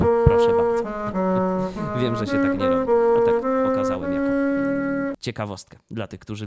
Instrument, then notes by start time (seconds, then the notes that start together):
bassoon
0.01 A#3
0.83 G#3
1.12 F#3
1.75 G#3
2.25 C#4
2.59 C4
2.86 A#3
3.41 C4
4.00 C#4